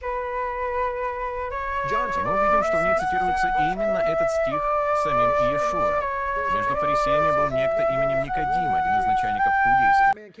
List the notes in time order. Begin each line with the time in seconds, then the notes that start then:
0.01 B4
1.50 C#5
2.24 D5
2.61 E5
2.98 F#5
3.76 E5
4.51 D5
6.00 C#5
6.74 D5
7.50 E5
8.26 F#5
9.38 G5